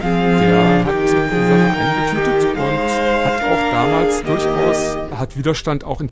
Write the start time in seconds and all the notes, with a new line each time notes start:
0.00 F3 C4 G#4 F5
0.46 D4
0.84 D#3 D#4 G4 G5
1.30 F3 G#4
1.71 D#3 A#4
2.15 G4
2.54 G#3 C5 F5
3.40 A#3 D4 A#4
3.82 G#4
4.23 D#3 A#3 G4 D#5